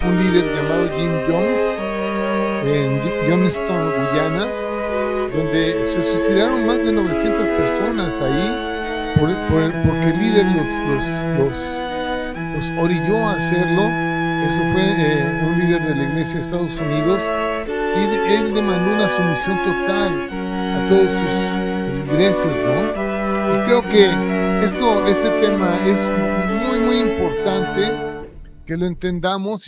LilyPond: <<
  \new Staff \with { instrumentName = "violin" } { \time 4/4 \tempo 4 = 68 dis''1 | e''4 dis''4 cis''2 | e''4 fis''2 gis''4~ | gis''4 fis''4 gis''2~ |
gis''2. e''4 | a''4 gis''2 fis''4~ | fis''4 d''4 e''4 fis''8 e''8 | d''4 e''2 fis''4 | }
  \new Staff \with { instrumentName = "violin" } { \time 4/4 ais'4 c''4 cis''4 c''4 | cis''4 b'4 a'2 | gis'4 cis''4 b'2~ | b'1~ |
b'2. cis''4 | a'4 d''4 cis''4 ais'4~ | ais'4 fis'4 b'4 ais'4 | fis'4 b'4 a'2 | }
  \new Staff \with { instrumentName = "viola" } { \time 4/4 g'4. gis'8 ais'4 gis'4~ | gis'4. fis'8 e'2~ | e'2 dis'4 e'4~ | e'4. dis'8 e'2~ |
e'1 | fis'2 f'4 cis'4~ | cis'4 d'4 g'4 cis'4 | d'2 cis'4 a4 | }
  \new Staff \with { instrumentName = "cello" } { \time 4/4 dis'8 d'8 c'4 g4 gis4 | cis'4 gis4 a2 | cis'8 b8 a4. gis8 e8 fis8 | gis8 e8 b4 e2~ |
e2. a4 | d'8 cis'8 b4 cis'4 fis4~ | fis4 b8 a8 g4 fis4 | b8 a8 g4 a4 d4 | }
>>